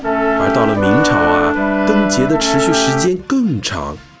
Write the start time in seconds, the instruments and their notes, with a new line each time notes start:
0.00 bassoon A3, clarinet C#4, oboe A4, flute E5
0.40 oboe G4
0.74 bassoon B3, clarinet D4, oboe F#4, flute D5
1.15 bassoon A3
1.54 bassoon G3, oboe B4, flute E5
2.31 bassoon A3, clarinet C#4, oboe A4
2.70 oboe G4